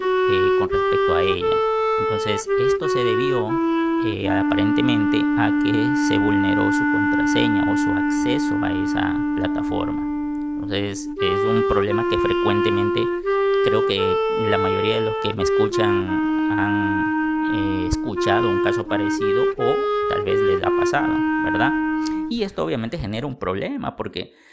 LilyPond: \new Staff \with { instrumentName = "clarinet" } { \time 4/4 \tempo 4 = 86 fis'4 g'4 a'4. g'8 | fis'4 e'4 d'2~ | d'1~ | d'1 |
g'4 f'2 g'4 | a'2 g'8 f'8 dis'4~ | dis'2 f'4 dis'8 g'8 | gis'4 g'8 f'8 dis'2 | }